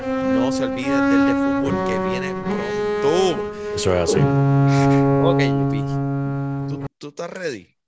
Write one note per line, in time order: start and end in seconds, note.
0.00 0.82 C4
0.82 1.65 C#4
1.68 2.49 F#3
2.49 4.16 G#3
4.16 6.87 C#3